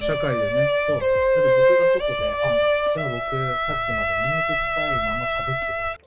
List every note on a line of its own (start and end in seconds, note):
0.00 1.00 D5
1.00 1.99 C5
1.99 2.97 D5
2.97 5.96 E5